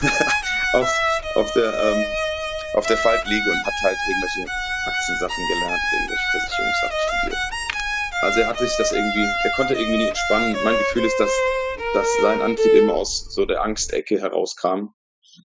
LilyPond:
\new Staff \with { instrumentName = "violin" } { \time 4/4 \tempo 4 = 148 gis''4 fis''4 e''4 dis''4~ | dis''2. e''4 | fis''4 gis''2 fis''4~ | fis''4 ais''4 gis''4 fis''4 |
f''4 dis''8 f''8 fis''8 ais''8 gis''4 | f''4 dis''4 f''2 | dis''4 f''4 cis''4 c''4~ | c''4 ais'2 a'4 | }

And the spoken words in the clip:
auf, auf der, ähm, auf der Faltliege und hat halt irgendwelche Aktiensachen gelernt und irgendwelche Versicherungssachen studiert. Also er hatte sich das irgendwie, er konnte irgendwie nie entspannen. Mein Gefühl ist, dass dass sein Antrieb immer aus so der Angstecke herauskam.